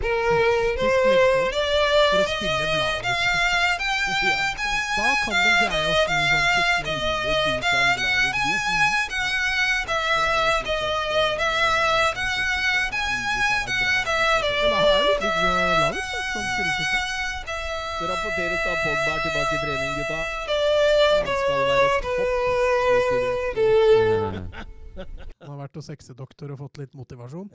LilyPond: \new Staff \with { instrumentName = "violin" } { \time 4/4 \tempo 4 = 79 ais'4 c''4 d''4 dis''4 | f''4 g''4 gis''4 f''8 dis''8 | f''4 dis''4 f''8 fis''8 gis''4 | fis''4 e''4 dis''4 e''4 |
fis''4 gis''4 fis''8 e''8 d''4 | e''4 fis''2 e''4~ | e''2. d''4 | cis''4 b'2 a'4 | }